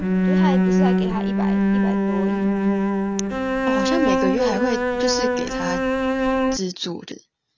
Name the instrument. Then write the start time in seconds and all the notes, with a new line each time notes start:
cello
0.00 F#3
1.13 G3
3.30 C4
4.38 B3
5.48 C4